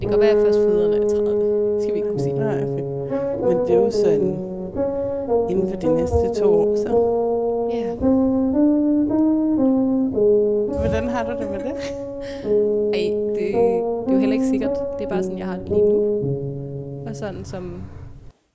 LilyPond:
\new Staff \with { instrumentName = "tuba" } { \time 4/4 \tempo 4 = 111 gis1 | cis4.~ cis16 cis'8 b8 ais8 gis8 fis16~ | fis8. cis'4 ais8 fis8 b8 ais8 gis16~ | gis8. ais2 c'4 d'16~ |
d'8. dis'4 c'4 gis4 cis'16~ | cis'2. gis4~ | gis4 ais4 c'4 cis'4 | fis4 gis4 cis2 | }